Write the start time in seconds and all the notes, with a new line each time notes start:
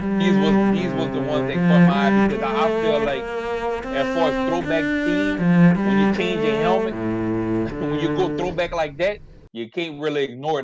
0.00 G3
0.77 C3
1.53 F3
1.91 G3
2.31 A3
3.08 A#3
3.83 C4
4.64 D4
5.38 F3
5.75 G3
6.17 A3
6.91 A2
7.70 D3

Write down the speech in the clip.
these was these was the ones that caught my eye because I, I feel like as far as throwback theme, when you change a helmet, when you go throwback like that, you can't really ignore it.